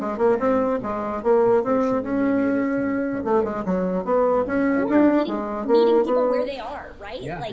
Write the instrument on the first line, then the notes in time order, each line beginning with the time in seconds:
bassoon
0.00 G#3
0.17 A#3
0.38 C4
0.82 G#3
1.23 A#3
1.63 C4
2.02 C#4
3.24 A3
3.43 G#3
3.65 F#3
4.04 B3
4.46 C#4
4.89 D4
5.26 G#3
5.66 A#3
6.05 B3